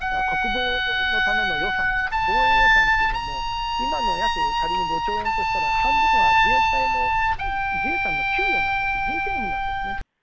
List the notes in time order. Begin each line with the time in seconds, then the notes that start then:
0.00 F#5
2.11 A5
3.13 A#5
5.24 A5
7.38 G5